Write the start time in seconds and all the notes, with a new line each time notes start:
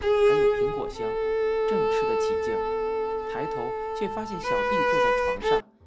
0.01 G#4
0.93 A4
4.43 B4
5.41 A4